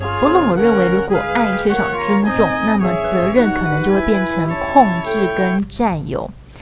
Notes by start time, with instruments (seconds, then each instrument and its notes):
0.00 tuba C#4, trombone F4, viola G#4, clarinet C#5
0.26 tuba C4
0.54 tuba A#3, trombone C#4, viola A#4, clarinet F#5
1.09 tuba G#3, trombone G#4, viola B4, clarinet F5
1.68 tuba A#3, trombone F#4, viola C#5, clarinet F#5
1.92 trombone F4, clarinet A#5
2.22 tuba C4, trombone D#4, viola D#5, clarinet G#5
2.79 tuba C#4, trombone G#4, viola C#5, clarinet E5
3.35 tuba D#4, trombone F#4, clarinet F#5
3.65 viola B4
3.89 trombone E4, tuba E4, clarinet G#5
4.49 tuba C#4, viola C#5, clarinet A5
5.04 tuba A3, clarinet G5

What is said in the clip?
弗洛姆认为，如果爱缺少尊重，那么责任可能就会变成控制跟占有。